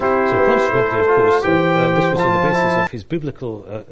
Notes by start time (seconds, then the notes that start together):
0.00 C4 E4 G4 C5
0.36 B3
0.71 A3 A4
1.07 F4
1.41 E3 G4 C5 G5
2.16 F3 F4 A5
2.53 E4